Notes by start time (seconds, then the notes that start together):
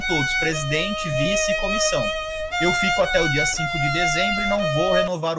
0.00 F#5
0.52 D#5
2.51 F5
3.04 F#5
3.56 F5
4.58 D#5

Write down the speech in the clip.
todos, presidente, vice e comissão. Eu fico até o dia 5 de dezembro e não vou renovar